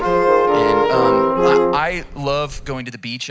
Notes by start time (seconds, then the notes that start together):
0.00 F3 F4 G#4 C5
0.26 D#3
0.46 D3 A#4
0.90 E3 C4 G4
1.35 F3 F4 G#4